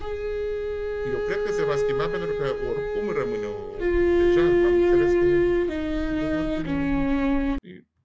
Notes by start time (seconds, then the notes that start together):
0.00 G#4
3.79 F4
5.69 D#4
6.65 C#4